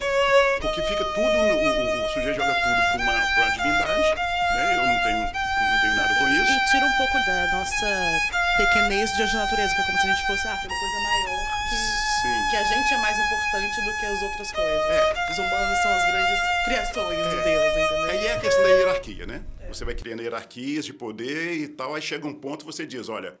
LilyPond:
\new Staff \with { instrumentName = "violin" } { \time 4/4 \tempo 4 = 101 cis''4 dis''2. | f''4 g''4 f''8 dis''8 f''4~ | f''4 g''2.~ | g''4 gis''4 f''4 g''4~ |
g''2 ais''4 gis''4~ | gis''1~ | gis''8 dis''4 f''2~ f''8~ | f''8 dis''2~ dis''8 cis''4 | }